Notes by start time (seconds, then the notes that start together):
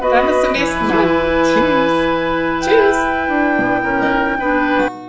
0.00 B3 F#4 B4 D#5
0.56 E3 E4 G#5
2.60 G5
2.75 E4
3.28 D4
3.82 C#4 A#4
4.39 B3 D4 B4